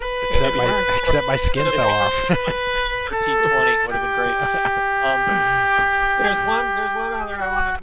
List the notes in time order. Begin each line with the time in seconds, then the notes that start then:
0.00 B4
1.55 C5
2.32 B4
3.11 A4
3.89 G4
7.38 F#4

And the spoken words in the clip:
Except my learned- except my skin fell off. 1320 would have been great. Um, There's one. There's one other I want to